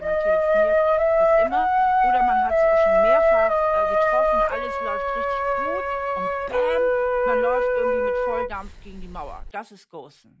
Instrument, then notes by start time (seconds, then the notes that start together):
flute
0.00 D#5
0.98 E5
1.49 F#5
2.49 E5
3.49 D#5
4.50 C#5
6.51 B4